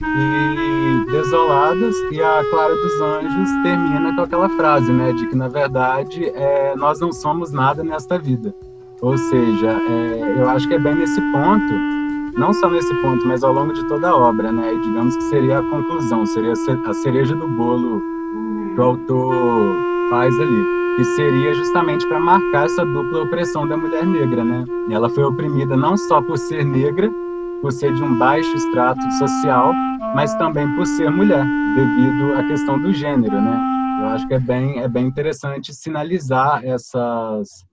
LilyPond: \new Staff \with { instrumentName = "clarinet" } { \time 4/4 \tempo 4 = 56 dis'8 e'8 fis'4 gis'4 cis'4 | e'4 fis'2.~ | fis'8 e'4 d'2 f'8~ | f'8 e'2.~ e'8~ |
e'2 f'2~ | f'2 e'4 f'4~ | f'2 e'4 c'4 | a8 d'2~ d'8 c'4 | }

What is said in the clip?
e desoladas e a Clara dos Anjos termina com aquela frase, né, de que na verdade é, nós não somos nada nesta vida. Ou seja, é, eu acho que é bem nesse ponto, não só nesse ponto, mas ao longo de toda a obra, né, e digamos que seria a conclusão, seria a cereja do bolo uhum. que o autor faz ali, que seria justamente para marcar essa dupla opressão da mulher negra, né? Ela foi oprimida não só por ser negra, por ser de um baixo extrato social, mas também por ser mulher, devido à questão do gênero, né? Eu acho que é bem é bem interessante sinalizar essas